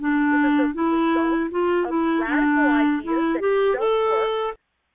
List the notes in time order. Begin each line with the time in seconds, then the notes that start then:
0.00 D4
0.74 E4
1.50 F4
1.87 E4
2.26 D4
3.03 E4
3.39 G4
3.77 A4